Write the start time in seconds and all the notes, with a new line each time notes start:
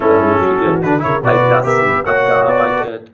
0.00 A3 C#4 E4 A4
0.20 G#3
0.39 F#3 F#4
0.63 E3
0.82 D3 D4 B4
0.99 C#3 E4 A#4 C#5
1.23 B2 F#4 B4 D5
1.63 B3 G4 A#4 E5
1.86 B4
2.05 A#3 F#4 C#5 F#5
2.45 B3 D5
2.70 B4
2.77 A4